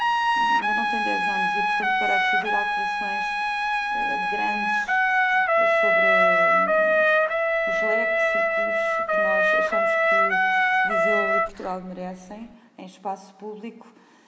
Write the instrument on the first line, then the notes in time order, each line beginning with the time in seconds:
trumpet
0.00 A#5
0.61 G#5
1.82 F#5
2.44 G#5
4.87 F#5
5.48 E5
6.67 D#5
7.29 E5
9.07 D#5
9.71 E5
10.30 F#5
10.89 E5